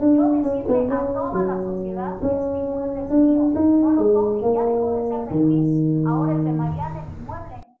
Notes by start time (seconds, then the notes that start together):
0.00 D4
0.43 C#4
0.68 B3
0.88 C#4
1.32 F#3
2.22 C#4
3.10 D4
3.55 D#4
3.98 G#3
4.42 A#3
5.31 D#3